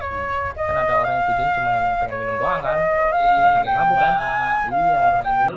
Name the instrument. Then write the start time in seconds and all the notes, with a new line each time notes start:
flute
0.00 C#5
0.56 D#5
1.04 F5
2.09 C#5
2.64 D#5
3.11 F5
3.65 G5
4.17 G#5
4.70 F5
5.24 G5